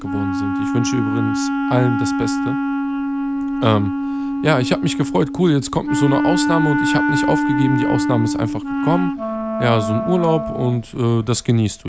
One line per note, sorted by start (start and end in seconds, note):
0.00 5.83 C#4
5.83 8.61 D4
8.61 9.15 C#4
9.15 10.82 A3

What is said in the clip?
geworden sind. Ich wünsche übrigens allen das Beste. Ähm, ja, ich habe mich gefreut, cool, jetzt kommt so eine Ausnahme und ich habe nicht aufgegeben, die Ausnahme ist einfach gekommen ja, so ein Urlaub und äh, das genießt du